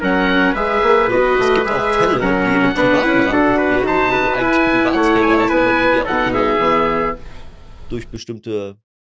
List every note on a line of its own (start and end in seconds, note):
0.00 0.53 F#3
0.00 0.55 C#4
0.00 0.52 A#4
0.00 0.54 F#5
0.52 0.81 G#3
0.52 1.10 G#4
0.52 2.17 B4
0.52 1.10 E5
0.82 1.09 A#3
1.09 1.36 B3
1.09 1.64 F#4
1.09 1.65 D#5
1.39 1.65 A3
1.64 2.20 G#3
1.64 2.19 G#4
1.64 2.20 E5
2.18 2.75 F#3
2.18 2.75 C#4
2.18 2.74 A#4
2.18 3.86 F#5
2.75 3.02 B3
2.75 3.02 D4
2.75 3.32 B4
3.02 3.30 C#4
3.02 3.29 E4
3.30 3.82 D4
3.30 4.39 F#4
3.30 3.57 A4
3.57 3.84 B4
3.82 4.37 D#4
3.82 4.11 C5
3.82 4.37 A5
4.11 4.94 B4
4.37 4.94 E4
4.37 6.03 E4
4.37 4.92 G#5
4.92 5.49 A3
4.92 5.48 C#5
4.92 5.19 F#5
5.21 5.35 G#5
5.39 5.49 A5
5.48 6.05 B3
5.48 6.03 B4
5.48 6.04 G#5
6.03 6.59 B2
6.03 6.58 D#4
6.03 6.32 A4
6.03 6.32 F#5
6.32 7.16 G#4
6.32 7.15 E5
6.59 7.14 E3
6.59 7.15 B3